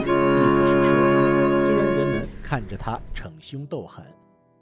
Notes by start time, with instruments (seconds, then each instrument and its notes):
0.00 cello C#3, clarinet G#3 F4, violin C#5